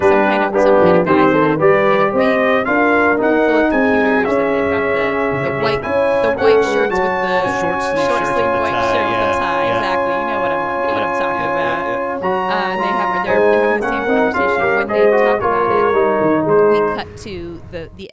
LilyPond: <<
  \new Staff \with { instrumentName = "trumpet" } { \time 4/4 \tempo 4 = 113 b'4 g'4 c''4 d''4 | dis''4 f''4 fis''4 gis''4 | e''2. gis''4 | fis''4 a''4 gis''2~ |
gis''1~ | gis''2. ais''4~ | ais''4 gis''4 fis''4 f''4 | dis''4 cis''2 c''4 | }
  \new Staff \with { instrumentName = "horn" } { \time 4/4 g'4 d'4 g'8 a'8 b'4 | c''4 ais'2 gis'4~ | gis'2. cis''4 | a'8 b'8 cis''2.~ |
cis''1~ | cis''1~ | cis''4 c''4 ais'4 gis'8 ais'8 | c''4 ais'2 gis'4 | }
  \new Staff \with { instrumentName = "trombone" } { \time 4/4 d'4 b4 c'4 g'4~ | g'4 f'4 dis'2 | cis'2. e'4 | cis'4 fis'2 f'4~ |
f'1~ | f'2. fis'4 | f'4 dis'4 cis'8 dis'8 f'8 g'8 | gis'8 fis'8 f'4 dis'2 | }
  \new Staff \with { instrumentName = "tuba" } { \time 4/4 g4. f8 dis4 g4 | c'4 d'4 dis'4 c'4 | cis'2 cis4 cis'4 | a8 gis8 fis4 cis'2~ |
cis'1~ | cis'2. fis4~ | fis4 gis4 ais8 c'8 cis'4 | gis4 ais8 gis8 g8 dis8 gis4 | }
>>